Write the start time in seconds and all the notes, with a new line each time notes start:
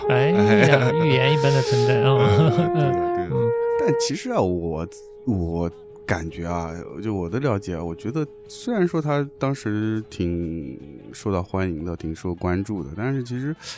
0.01 G#4
0.82 A#4
1.64 G#4
2.45 F4
3.31 A#4
4.12 G#4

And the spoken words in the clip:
哎呀，预言一般的存在啊呃， 对的，对的。嗯但其实啊，我我感觉啊，就我的了解啊，我觉得虽然说他当时挺受到欢迎的，挺受关注的，但是其实